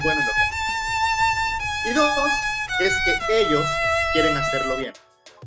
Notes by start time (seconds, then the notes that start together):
0.00 G#5
0.51 A5
1.59 G#5
2.68 F#5
3.20 E5